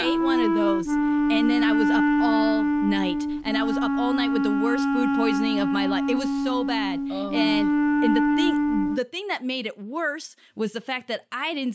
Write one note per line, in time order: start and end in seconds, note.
0.00 0.83 E4
0.83 3.41 D4
3.44 7.30 C#4
7.30 8.98 D4